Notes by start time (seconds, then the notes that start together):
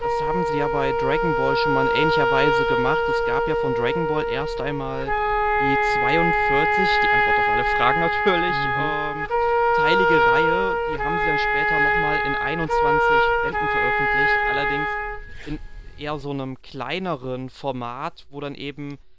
0.00 A#4
5.06 G#4
9.29 A#4
10.98 G#4
12.68 A#4
13.52 G#4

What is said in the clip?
Das haben sie ja bei Dragon Ball schon mal in ähnlicher Weise gemacht. Es gab ja von Dragon Ball erst einmal die 42, die Antwort auf alle Fragen natürlich, mhm. ähm, teilige Reihe. Die haben sie dann später nochmal in 21 Bänden veröffentlicht. Allerdings in eher so einem kleineren Format, wo dann eben